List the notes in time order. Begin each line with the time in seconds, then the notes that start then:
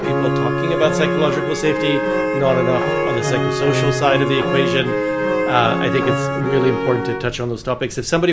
0.00 C#3 F4 G#4 C#5
0.84 F3
1.24 F#3
1.60 G#3 D#4 C5
2.04 F#3
2.41 F3 F4 C#5
2.84 D#3
3.20 C#3 F#4 D#5
3.63 C3
4.00 C#3 F4 C#5
4.43 F3
4.82 G#3 D#4 C5
5.23 F#3
5.61 F3 C#4 C#5
6.05 C#3
6.41 F#3 A#4
6.85 F#4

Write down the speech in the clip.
people talking about psychological safety, not enough on the psychosocial side of the equation. Uh, I think it's really important to touch on those topics. If somebody